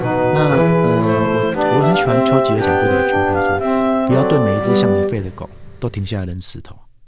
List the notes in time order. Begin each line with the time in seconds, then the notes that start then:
0.00 B2 D#4 F#4 B4
0.51 E3 E4 G#4
1.01 A3 A4 C5
1.52 B3 D4 G4 D5
1.81 E5
1.93 F5
2.05 C4 E5
2.57 B3 D4 G5
2.83 C4
3.08 D4
3.34 F5
3.59 C4 E5
4.09 F#3 A4 D5
4.61 G3 B3 G4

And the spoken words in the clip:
那呃，我我很喜欢丘吉尔讲过的一句话，说不要对每一只向你吠的狗都停下来扔石头。